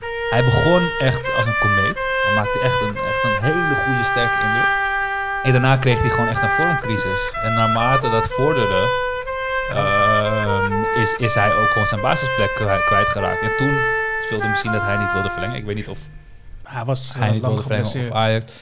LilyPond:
\new Staff \with { instrumentName = "oboe" } { \time 4/4 \tempo 4 = 123 ais'2~ ais'8 c''8 d''4 | c''4 b'4 c''4 g'4~ | g'1 | a'4 g'4 b'4 e''4 |
d''8 a'8 b'2 c''4 | d''4 c''8 ais'8 a'4 d''4~ | d''8 c''4. d''4 a'4~ | a'4. g'8 f'2 | }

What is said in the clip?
hij begon echt als een komeet. Hij maakte echt een, echt een hele goede, sterke indruk. En daarna kreeg hij gewoon echt een vormcrisis. En naarmate dat vorderde, uh, is, is hij ook gewoon zijn basisplek kwijtgeraakt. En toen speelde misschien dat hij niet wilde verlengen. Ik weet niet of hij, was, hij niet wilde verlengen of Ajax.